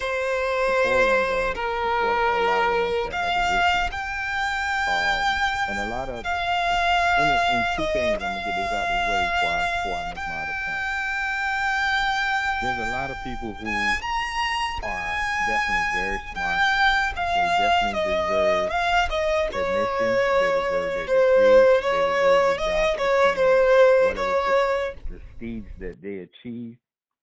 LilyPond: \new Staff \with { instrumentName = "violin" } { \time 4/4 \tempo 4 = 77 c''2 ais'2 | f''4 g''2. | f''2 dis''8 f''4.~ | f''4 g''2.~ |
g''4. gis''8 ais''4 gis''4~ | gis''4 g''4 f''4 dis''4 | f''8 dis''8 cis''2 c''4 | cis''4 dis''8 cis''8 c''4 cis''4 | }